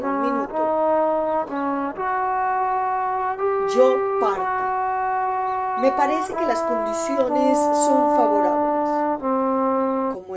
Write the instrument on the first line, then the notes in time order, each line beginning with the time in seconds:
trombone
0.00 C#4
0.49 D#4
1.46 C#4
1.95 F#4
3.38 G4
4.36 F#4
6.32 E4
7.27 D4
9.19 C4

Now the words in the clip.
un minuto yo parta. Me parece que las condiciones son favorables. Como